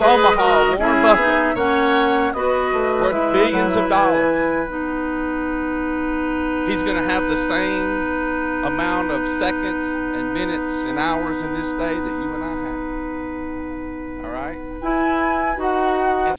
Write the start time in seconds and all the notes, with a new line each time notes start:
0.00 G#3 G#4 B4 D#5
0.36 F#4 A#4
0.78 C#4 E4 G#4 E5
1.15 B3 D#4
1.54 A#3 C#4 C#5 F#5
2.33 B3 F#4 B4 D#5
2.73 A3
3.10 G#3 E4 E5
3.51 F#3 F#5
3.68 E5
3.90 E3 G#5
4.67 B3 D#4 F#5
14.81 E4 G#5
15.56 D#4 F#4 F#5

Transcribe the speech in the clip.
Omaha, Warren Buffett, worth billions of dollars. He's going to have the same amount of seconds and minutes and hours in this day that you and I have. All right? And